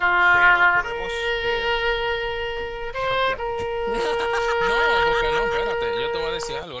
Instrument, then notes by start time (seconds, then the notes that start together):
oboe
0.00 F4
0.83 A#4
2.94 C5
3.38 A#4